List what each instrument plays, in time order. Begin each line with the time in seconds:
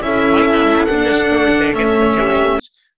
0.00 double bass C#4, cello E4, horn A4, violin E5
0.85 cello D4, double bass D4, violin F#5
1.73 double bass A3, cello C#4, violin E5
2.17 horn G4